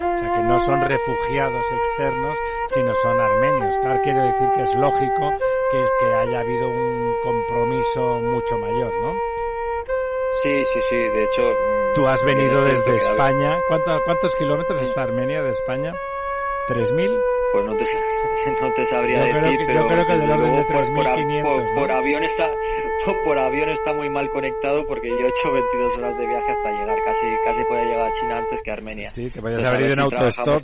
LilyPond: \new Staff \with { instrumentName = "flute" } { \time 4/4 \tempo 4 = 67 f'4 ais'2 c''4 | g'2 c''4 ais'4~ | ais'2. c''4~ | c''1~ |
c''4.~ c''16 cis''4 b'4 a'16~ | a'1~ | a'1 | b'4 gis'4 a'2 | }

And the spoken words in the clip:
O sea, que no son refugiados externos, sino son armenios. Claro, quiero decir que es lógico que, es que haya habido un compromiso mucho mayor, ¿no? Sí, sí, sí. De hecho, mm, Tú has venido desde España. ¿Cuánto- ¿Cuántos kilómetros está Armenia de España? ¿3.000? Pues no te, no te sabría Yo decir, que- yo pero creo que del orden de por- por a- 3.500, por, ¿no? por avión está por, por avión está muy mal conectado porque yo he hecho 22 horas de viaje hasta llegar. Casi casi podía llegar a China antes que a Armenia. Sí, te podías haber ido en autostop.